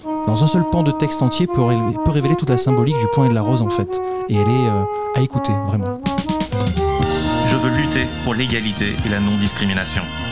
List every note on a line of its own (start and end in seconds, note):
0.00 1.44 D#4
1.44 1.91 F4
1.91 2.15 D#4
2.17 2.41 F4
2.43 2.64 F#4
2.64 2.87 G#4
2.87 3.35 A#4
3.37 3.61 D#4
3.61 3.84 F4
3.84 4.30 F#4
4.30 5.26 G#4
5.27 5.75 C#4
5.76 5.99 B3
5.99 6.23 C#4
6.23 6.47 D#4
6.48 6.72 B3
6.73 7.20 G4
7.20 8.16 D#4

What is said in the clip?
dans un seul pan de texte entier, peut révéler, peut révéler toute la symbolique du point et de la rose, en fait. Et elle est euh, à écouter, vraiment. Je veux lutter pour l'égalité et la non-discrimination.